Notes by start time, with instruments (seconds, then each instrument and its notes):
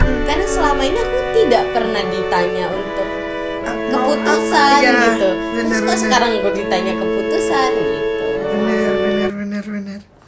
0.00 double bass D4, cello F#4, viola A4, clarinet D5
0.45 double bass C#4
0.92 double bass B3, viola B4
1.80 double bass F#3, viola A4
2.71 double bass G#3, cello E4, viola B4
3.62 double bass A3, viola A4, clarinet C#5
5.67 double bass G#3, clarinet B4, viola B4
6.57 double bass A3, viola A4, clarinet C#5
7.49 double bass G#3
8.41 double bass F#3, cello F#4, clarinet D5